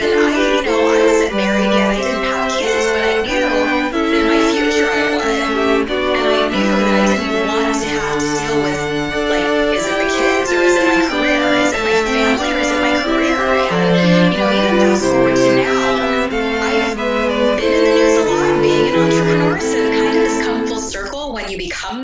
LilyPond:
<<
  \new Staff \with { instrumentName = "violin" } { \time 4/4 \tempo 4 = 92 a'8 b'8 c''4 d''4 e''4 | fis''4 g''4 e''4 fis''4 | e''4 d''4 e''2 | fis''2. g''4 |
a''4 g''8 f''8 a''8 g''8 f''4 | e''4 d''2 c''4 | e''4 f''4 e''8 d''8 c''4 | b'2 a'2 | }
  \new Staff \with { instrumentName = "violin" } { \time 4/4 f'8 g'8 a'4 b'4 c''4~ | c''4 b'4 a'2~ | a'8 g'8 fis'4 b'4 a'4~ | a'2 d''4. c''8~ |
c''4 d''4 e''4 d''4~ | d''8 c''4. b'4 g'4~ | g'4 a'4 b'4 a'4~ | a'4 gis'4 e'2 | }
  \new Staff \with { instrumentName = "viola" } { \time 4/4 d'4 e'4 g'2 | a'4 d'4 e'4 d'4 | cis'4 d'2 cis'4 | d'2 a'4 g'4 |
f'8 e'8 d'4 a'8 c'8 d'4 | e'8 g'8 a'8 d'8 g'8 f'8 e'4 | c'2 b4 e'4 | f'4 e'8 d'8 c'2 | }
  \new Staff \with { instrumentName = "cello" } { \time 4/4 d'4 a4 g4 c'4 | a4 b4 cis'4 d'4 | a4 b8 a8 g4 a4 | d2 d'4 e'4 |
f'4 b4 a4 b4 | c'4 f4 g4 c4 | c'8 b8 a4 gis4 a4 | d4 e4 a2 | }
>>